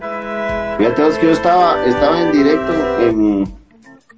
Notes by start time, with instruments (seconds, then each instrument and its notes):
0.00 cello G#3, trombone E4, trumpet B4, clarinet E5
0.80 cello A3, trumpet A4, clarinet C5
1.56 cello B3, trombone D4, trumpet G4, clarinet D5
2.35 cello C4, trombone C4, clarinet E5
2.76 trombone B3